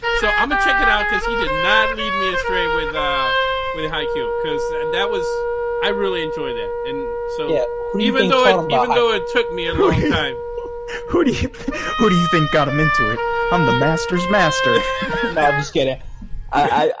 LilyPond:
\new Staff \with { instrumentName = "oboe" } { \time 4/4 \tempo 4 = 123 ais'8 gis'8 g'4 gis'8 ais'8 c''4 | cis''8. c''16 ais'4 c''2 | ais'1~ | ais'1~ |
ais'1~ | ais'1 | dis''2 d''4 ais'4~ | ais'4 c''2 ais'8 gis'8 | }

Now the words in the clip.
so I'm gonna check it out because he did not lead me astray with uh with Haikyuu because that was I really enjoyed that, and so yeah who do you even think though it him about even though it took me a long time. Who do you who do you think got him into it? I'm the master's master. no, I'm just kidding. I, I,